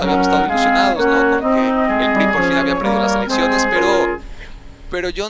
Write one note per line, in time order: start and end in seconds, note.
0.00 0.46 F#3
0.00 0.47 C#4
0.00 0.47 A#4
0.00 0.49 F#5
0.46 0.93 G#3
0.46 0.96 C4
0.46 0.94 G#4
0.46 0.94 F5
0.94 1.41 A#3
0.94 1.40 C#4
0.94 1.41 F#4
0.94 1.39 C#5
1.39 2.33 C4
1.39 1.88 C4
1.39 1.87 D#4
1.39 2.31 D#5
1.87 2.12 G#3
1.87 2.81 G#4
2.13 2.35 G3
2.31 2.81 F3
2.31 2.80 C#4
2.31 3.24 C#5
2.80 3.27 G3
2.80 3.24 A#3
2.80 3.30 A#4
3.24 3.71 G#3
3.24 3.70 C4
3.24 4.23 G#4
3.24 3.73 C5
3.71 4.18 C#3
3.71 4.17 F4
3.71 4.19 A#4